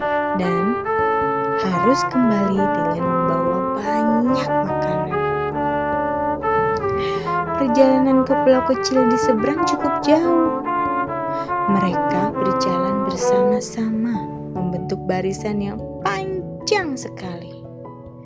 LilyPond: \new Staff \with { instrumentName = "trombone" } { \time 4/4 \tempo 4 = 141 d'4 g'4 a'2 | f'4 e'4 d'4 c'4~ | c'4 d'4 c'8 d'8 dis'4 | gis'4 d'2 a'4 |
g'4 f'8 e'8 d'4 c'8 d'8 | e'8 g'8 a'4 g'8 f'8 e'8 d'8 | c'4 f'4 e'4 f'4 | d'4 c'2 b4 | }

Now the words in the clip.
dan harus kembali dengan membawa banyak makanan. Perjalanan ke pulau kecil di seberang cukup jauh. Mereka berjalan bersama-sama, membentuk barisan yang panjang sekali.